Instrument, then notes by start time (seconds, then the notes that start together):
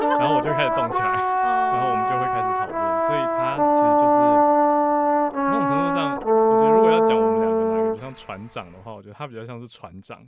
trombone
0.00 D4
0.46 E4
0.91 F#4
2.69 E4
3.55 D4
5.32 C#4
6.21 A3